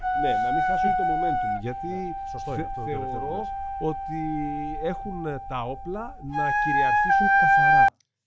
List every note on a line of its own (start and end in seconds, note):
0.00 1.58 F#5
1.58 6.31 G5
6.31 7.09 G#5
7.09 7.88 G5